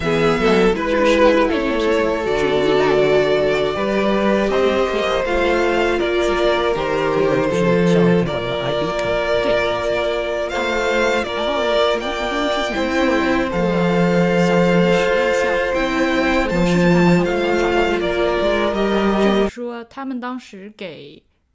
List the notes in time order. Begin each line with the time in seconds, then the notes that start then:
0.00 E3 B3 G#4 E5
0.39 F#3 A4
0.74 G#3 E4 B4
1.47 A3 A4 C#5
2.24 D3 F#4 D5
3.74 G3 G4 B4
4.49 C4 C5 D#5
4.89 A#3
5.24 A3 F4 F5
5.98 A#3 A#4 D5
6.74 D#3 G4 C5
7.48 F3 F4 A4
8.26 A#3 A#4 D5
10.49 A3 C5 F5
11.23 A#3 A#4 D5
11.99 D5 G5
12.74 C4 E4 C5
13.50 F3 A4 F5
14.98 F4
15.73 C4 E4 G5
16.49 F3 F4 A5
17.24 A3 F5
17.99 A#3 A#4 D5
18.41 G#3
18.72 G3 G4 D#5